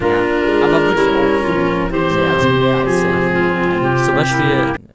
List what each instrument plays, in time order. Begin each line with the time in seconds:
0.00 tuba A#3, cello D4, clarinet F4, oboe A#4
0.46 tuba G#3
0.94 tuba G3, cello C#4, clarinet E4
1.41 tuba F3, clarinet F4
1.90 tuba E3, cello C4, clarinet G4, oboe C5
2.40 tuba C3
2.85 tuba F3, oboe G#4
3.32 clarinet F4
3.79 tuba C3, oboe G4
4.27 cello A#3, clarinet E4